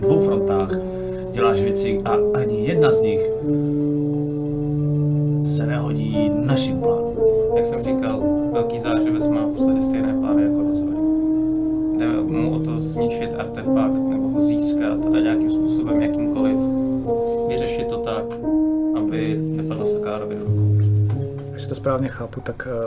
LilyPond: \new Staff \with { instrumentName = "tuba" } { \time 4/4 \tempo 4 = 88 g4 fis4 g4 gis4 | a4 d2.~ | d4 d'8 c'8 ais8 a8 ais8 c'8 | d'8 ais8 dis'8 d'8 c'4 d'4 |
dis'2 dis4 ais4 | c'4 d'4 dis'4~ dis'16 d'8. | c'4 ais2 dis'4 | dis4 gis4 gis,4 cis4 | }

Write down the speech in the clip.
dvou frontách děláš věci a ani jedna z nich se nehodí našim plánům. Jak jsem říkal, velký zářivec má v podstatě stejné plány jako rozvoj. Jde mu o to zničit artefakt nebo ho získat a nějakým způsobem, jakýmkoliv, vyřešit to tak, aby nepadlo Sakárovi do rukou. Jestli to správně chápu, tak